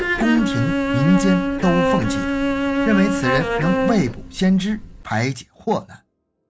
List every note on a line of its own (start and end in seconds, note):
0.00 0.20 F4
0.22 0.38 D#4
0.38 1.59 C#4
1.62 2.02 C4
2.02 3.23 C#4
3.23 3.41 C4
3.41 3.61 A#3
3.61 4.02 C4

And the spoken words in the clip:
宫廷民间都奉祭他，认为此人能未卜先知，排解祸难。